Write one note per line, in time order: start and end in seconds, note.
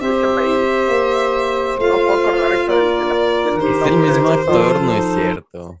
0.00 0.87 C4
0.00 1.79 G4
0.00 2.66 C5
0.00 1.79 E5
0.87 1.77 A#3
1.78 2.67 A3
1.78 3.59 F4
1.78 2.68 F5
2.66 3.54 A#3
2.66 4.46 A#4
2.66 3.58 D5
3.54 4.43 D#3
3.54 5.36 C5
3.60 4.46 G4
4.46 5.36 F3
4.46 4.90 F4
4.46 5.36 A4
4.92 5.36 D#4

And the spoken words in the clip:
Christian Bale. No puedo acordar ahorita del, de la- del Es el nombre mismo actor, no es cierto.